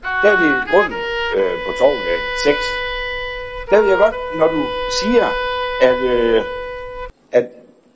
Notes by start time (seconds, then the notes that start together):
0.03 F#4
0.66 G#4
0.90 A#4
1.37 B4
3.67 A#4
4.11 B4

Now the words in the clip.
der er det grunden øh, på Torvgade 6. Der vil jeg godt, når du siger, at, øh, at